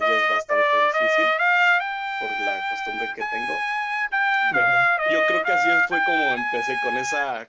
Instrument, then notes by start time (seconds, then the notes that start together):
trumpet
0.00 D#5
0.49 D5
0.93 D#5
1.39 F5
1.80 G5
3.19 G#5
4.11 G5
4.53 F5
4.98 D#5
5.44 F5
5.90 G5
6.35 G#5